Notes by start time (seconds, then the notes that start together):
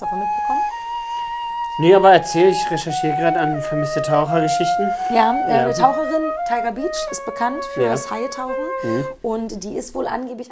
0.00 G#5
0.70 A#5
2.13 G#5
2.86 F#5
3.53 D#5
4.25 F5
4.95 F#5
5.66 D#5
6.37 F5
6.75 D#5
7.07 C#5
8.46 C5